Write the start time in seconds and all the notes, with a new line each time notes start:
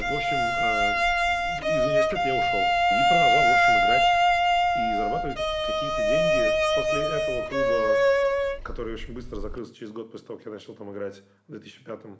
0.00 F5
1.62 D#5
2.14 F5
5.36 D#5
7.51 C#5